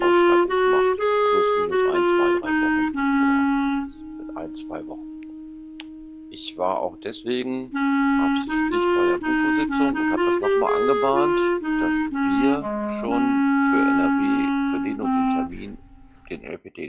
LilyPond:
\new Staff \with { instrumentName = "clarinet" } { \time 4/4 \tempo 4 = 124 f'4 fis'4 gis'4. fis'8 | f'4 dis'4 cis'2 | dis'1~ | dis'1 |
cis'4. dis'8 f'4 dis'4 | cis'8 dis'8 f'8 g'8 gis'4 f'4 | dis'4 cis'4 gis4 cis'4~ | cis'2. c'4 | }